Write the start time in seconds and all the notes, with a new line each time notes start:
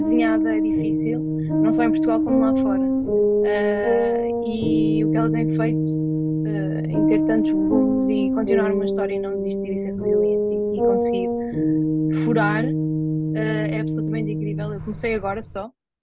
0.00 D#4
0.76 D#3
1.49 D#4
2.27 C4
3.06 G#3
3.83 A#3
4.61 D#3
6.93 D#4
7.70 C4
8.45 G3
10.00 G#3
10.77 A#3
11.52 D#3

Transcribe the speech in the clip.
desenhada é difícil, não só em Portugal como lá fora. Uh, e o que ela tem feito uh, em ter tantos volumes e continuar uma história e não desistir e ser resiliente e, e conseguir furar uh, é absolutamente incrível. Eu comecei agora só